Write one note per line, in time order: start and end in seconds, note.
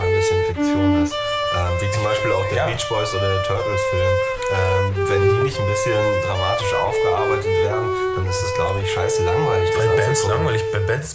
0.00 0.54 A4
0.55 1.10 D4
1.10 1.64 D5
1.64 2.74 C5
2.76 3.57 D5
3.57 4.36 C5
4.36 4.91 B4
4.94 5.49 G4
5.53 6.34 C5
6.34 6.60 D5
6.60 6.87 B4
6.90 7.17 A4
7.17 7.43 G4
7.43 7.70 A4
7.70 8.25 F#4
8.26 8.80 B4
8.80 10.99 A4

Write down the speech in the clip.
ein bisschen Fiktion ist. Ähm, wie zum Beispiel auch der ja. Beach Boys oder der Turtles Film. Ähm, wenn die nicht ein bisschen dramatisch aufgearbeitet werden, dann ist es, glaube ich, scheiße langweilig. Weil Bands langweilig. Bands,